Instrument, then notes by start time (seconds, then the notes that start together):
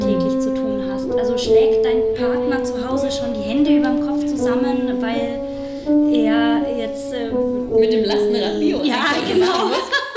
tuba
0.00 C4
1.08 B3
1.46 A3
2.17 B3
2.92 C#4
3.64 D4
4.38 B3
5.11 C#4
5.85 D4
6.57 C#4
7.31 B3
7.70 A3
8.06 G#3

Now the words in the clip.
täglich zu tun hast. Also schlägt dein Partner zu Hause schon die Hände über dem Kopf zusammen, weil er jetzt... Äh, mit dem Lastenrad Bio ja, genau.